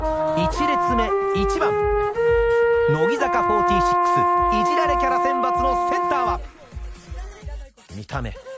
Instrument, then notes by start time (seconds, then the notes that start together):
trombone
0.00 D#4
0.54 F4
1.07 G4
1.60 G#4
2.14 A#4
3.19 F4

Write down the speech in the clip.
1列目1番。乃木坂46いじられキャラ選抜のセンターは 見た目